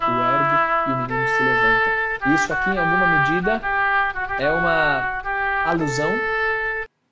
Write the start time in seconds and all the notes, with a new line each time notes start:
0.00 E4
1.09 A4
2.20 G4
2.49 F#4
2.75 G4
3.42 F#4
3.62 G4
4.13 F#4
4.27 G4
4.41 F#4
5.23 G4
5.79 A4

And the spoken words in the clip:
o ergue e o menino se levanta. E isso aqui, em alguma medida, é uma alusão